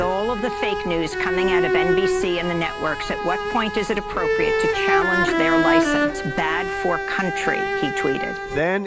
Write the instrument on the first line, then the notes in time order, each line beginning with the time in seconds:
cello
0.01 G#4
1.11 F#4
2.22 G#4
4.18 A4
4.73 G4
5.01 F4
5.30 E4
5.83 D4
6.09 G4